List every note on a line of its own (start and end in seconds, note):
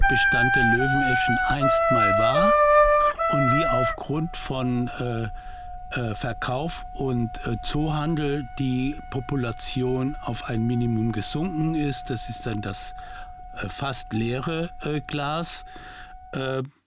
0.01 0.77 G5
0.77 1.56 F#5
1.59 2.33 E5
2.33 3.12 D5
3.17 3.94 E5
3.94 16.57 F#5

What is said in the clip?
Bestand der Löwenäffchen einst mal war und wie aufgrund von äh, äh, Verkauf und äh, Zoohandel die Population auf ein Minimum gesunken ist. Das ist dann das äh, fast leere äh, Glas. Äh,